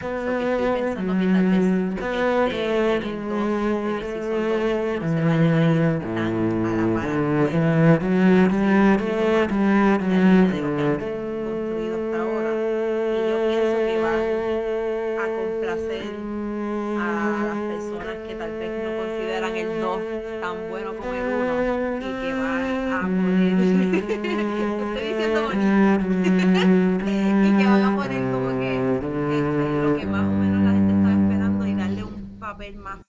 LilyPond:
\new Staff \with { instrumentName = "cello" } { \time 4/4 \tempo 4 = 60 b4 fis4 b8 a8 gis4 | a4 e4 a,4 d8 e8 | fis8 g8 a8 g8 fis8 d8 a4~ | a1 |
gis2 a2~ | a4 b4 c'4 fis4 | gis4 a8 g8 fis4 g4 | c4 d4 g,2 | }